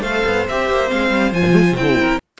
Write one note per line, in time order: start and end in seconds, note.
0.00 0.22 A3
0.00 0.46 A4
0.00 1.95 C5
0.00 0.45 F5
0.25 0.47 B3
0.48 0.69 C4
0.48 0.87 G4
0.48 0.89 E5
0.69 0.91 A#3
0.87 1.10 G#3
0.87 1.30 C4
0.87 1.33 F5
1.10 1.31 G3
1.31 1.74 F3
1.31 1.77 F4
1.31 1.76 G#5
1.76 2.19 C4
1.76 2.19 E4
1.76 2.19 G5
1.99 2.19 A#4